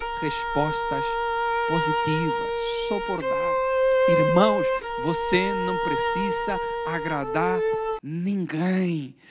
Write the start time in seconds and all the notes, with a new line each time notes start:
0.00 A#4
3.21 C5
4.81 A#4
7.20 A4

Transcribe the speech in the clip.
respostas positivas, só por dar. Irmãos, você não precisa agradar ninguém.